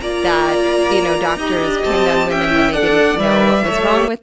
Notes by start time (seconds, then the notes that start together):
0.00 A#3 F4 D5 A#5
1.36 D#4 G4 D#5
1.59 D4
1.84 C4 A5
2.29 C#4 E5 G5
2.49 E4
2.73 D4 A4 D5 F#5
3.18 G3 B4 E5
3.64 A3 A4 C#5
3.88 G4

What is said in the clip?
that you know doctors pinned on women when they didn't know what was wrong with